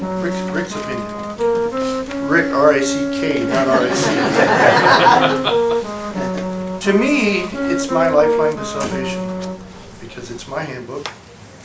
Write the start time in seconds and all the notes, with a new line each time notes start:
0.00 F#3
0.69 G#3
1.37 A#3
1.70 C4
2.06 C#4
5.12 C4
5.48 A#3
5.82 G#3
6.13 F#3
6.82 G#3
7.52 C#4
7.87 C4
8.18 A#3
8.55 G#3
8.89 F#3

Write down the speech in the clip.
Rick's, Rick's opinion. Rick, R-I-C-K, not R-I-C. To me, it's my lifeline to salvation because it's my handbook,